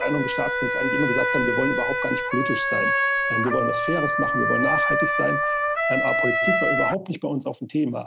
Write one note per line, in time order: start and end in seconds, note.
0.00 2.30 B4
2.30 3.45 C#5
3.50 5.76 D5
5.76 6.91 E5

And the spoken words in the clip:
Einung gestartet ist, eigentlich immer gesagt haben, wir wollen überhaupt gar nicht politisch sein. Ähm, wir wollen was Faires machen, wir wollen nachhaltig sein. aber Politik war überhaupt nicht bei uns auf dem Thema.